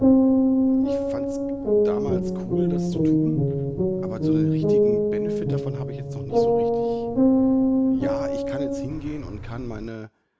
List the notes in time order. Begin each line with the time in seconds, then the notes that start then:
0.00 C4
0.83 C#4
1.65 G#3
2.07 F#3
2.51 F3
2.94 D#3
3.35 C#3
3.77 F#3
4.19 D#3
4.61 G#3
5.45 C#3
6.32 A#3
7.15 C4
8.01 C#4